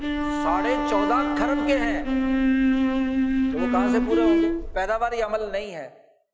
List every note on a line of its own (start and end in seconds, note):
0.00 2.04 D4
2.04 3.57 C4
3.57 4.08 B3
4.10 4.61 E4